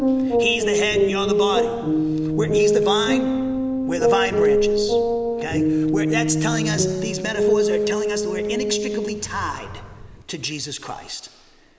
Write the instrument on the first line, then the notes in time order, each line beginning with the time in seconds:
tuba
0.00 C4
0.30 A#3
0.59 G#3
0.93 G3
1.23 G#3
1.53 A#3
1.82 D#3
2.48 G#3
3.06 C4
4.00 A#3
4.31 G#3
4.88 A#3
5.51 D#3
6.76 F#3
7.33 G#3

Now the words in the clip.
He's the head, you're the body. We're, he's the vine, we're the vine branches. Okay? Where that's telling us, these metaphors are telling us that we're inextricably tied to Jesus Christ.